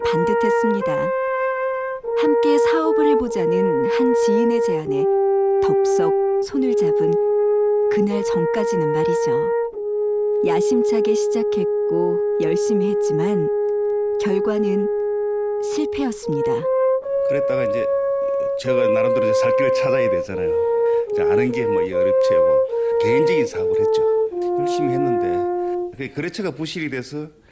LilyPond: \new Staff \with { instrumentName = "horn" } { \time 4/4 \tempo 4 = 74 ais'4 c''4. ais'4 a'8 | ais'2 g'2 | gis'2 ais'2 | gis'1~ |
gis'1 | ais'8 c''8 cis''2 c''4~ | c''4 ais'4 gis'8 ais'8 c''4 | ais'4 a'4 f'2 | }